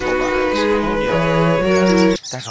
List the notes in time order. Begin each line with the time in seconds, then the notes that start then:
0.00 B3 D#4 F#4 B4
0.27 A#3
0.51 G#3 G#4
0.82 B4
1.07 E3 G#4 C#5
1.59 F#3 F#4 A#4
1.89 E4